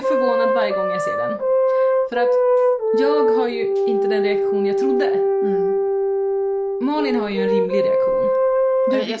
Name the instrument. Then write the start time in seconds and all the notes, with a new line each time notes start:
horn
0.01 C5
0.69 D5
1.40 C5
2.12 B4
2.79 A4
3.49 G4
6.94 G#4
7.34 A#4
7.68 C5